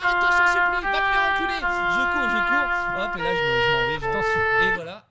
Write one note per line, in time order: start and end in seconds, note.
0.02 0.82 F4
0.82 1.61 G4
1.61 3.18 F4
3.18 3.98 A#4
4.01 4.79 A4